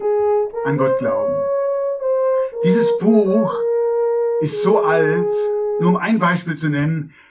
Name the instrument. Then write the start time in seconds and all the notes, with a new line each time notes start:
horn
0.00 G#4
0.53 A#4
0.76 C5
1.00 C#5
1.99 C5
2.52 A#4
3.01 G#4
3.25 C#5
3.49 A#4
4.49 G#4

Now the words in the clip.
an Gott glauben? Dieses Buch ist so alt, nur um ein Beispiel zu nennen,